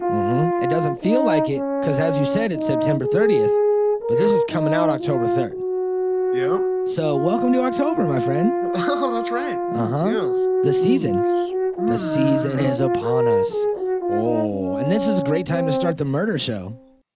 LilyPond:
\new Staff \with { instrumentName = "horn" } { \time 4/4 \tempo 4 = 120 f'2 dis'4 cis'4~ | cis'4 dis'4 gis'2 | ais'4 dis'4 f'4 fis'4~ | fis'2 f'2~ |
f'1 | fis'2 f'4 fis'8 f'8 | dis'4 cis'8 f'8 ais'4 gis'8 fis'8 | f'8 dis'8 cis'2 c'4 | }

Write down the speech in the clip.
hmm It doesn't feel like it because, as you said, it's September 30th, but this is coming out October 3rd. Yep. So, welcome to October, my friend. Oh, that's right. Uh-huh. Yes. The season. The season is upon us. Oh, and this is a great time to start the murder show.